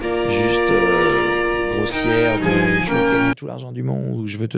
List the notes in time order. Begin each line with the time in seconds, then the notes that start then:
0.00 A#3 F4 D5 A#5
1.89 D#4 A#4 G5
2.40 F3 G#4 G#5
2.86 A#3 C#4 A#4 G5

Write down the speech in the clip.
juste euh, grossière de je veux gagner tout l'argent du monde ou je veux te